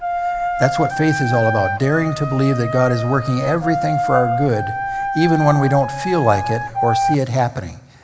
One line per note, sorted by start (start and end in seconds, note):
0.00 0.89 F5
0.89 1.79 G5
1.80 3.59 D#5
3.59 4.49 F5
4.51 5.79 G5
5.79 6.69 G#5
6.74 7.14 G5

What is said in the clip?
That's what faith is all about daring to believe that God is working everything for our good, even when we don't feel like it or see it happening.